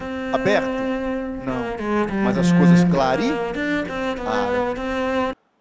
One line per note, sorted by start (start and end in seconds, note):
0.00 1.47 C4
1.49 1.78 A#3
1.78 2.08 G#3
2.09 2.35 G3
2.35 2.94 F3
2.99 3.55 A#3
3.55 3.84 D4
3.88 4.17 C4
4.17 4.76 B3
4.76 5.33 C4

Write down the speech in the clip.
aberto? Não. Mas as coisas clarearam.